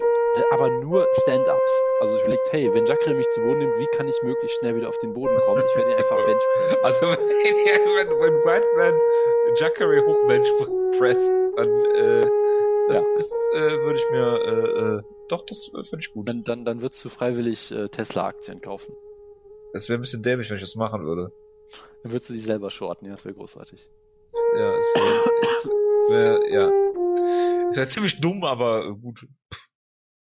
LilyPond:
\new Staff \with { instrumentName = "horn" } { \time 4/4 \tempo 4 = 69 ais'4 c''2 ais'4~ | ais'2 c''2~ | c''16 gis'4 ais'2 gis'8.~ | gis'16 fis'4 gis'2 ais'8.~ |
ais'4~ ais'16 gis'2~ gis'8.~ | gis'1~ | gis'1 | ais'4. gis'4 g'8 f'4 | }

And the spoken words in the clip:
aber nur Stand-Ups. Also ich überlegt, hey, wenn Jacare mich zu Boden nimmt, wie kann ich möglichst schnell wieder auf den Boden kommen? Ich werde ihn einfach benchpressen. Also wenn, wenn, wenn Whiteman Jacare hochbench presst, dann äh, das, Ja. das äh, würde ich mir äh, äh, doch, das äh, finde ich gut. Dann, dann, dann würdest du freiwillig äh, Tesla-Aktien kaufen. Das wäre ein bisschen dämlich, wenn ich das machen würde. Dann würdest du die selber shorten, ja, das wäre großartig. Ja, es wär, wär, ja. Ist ja ziemlich dumm, aber äh, gut.